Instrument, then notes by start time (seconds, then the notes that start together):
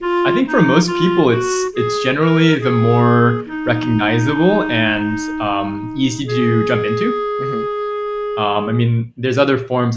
clarinet
0.01 F4
0.45 D#4
0.84 F4
1.28 F#4
1.72 G#4
2.18 A#4
2.58 G#4
3.46 D#4
6.25 G#4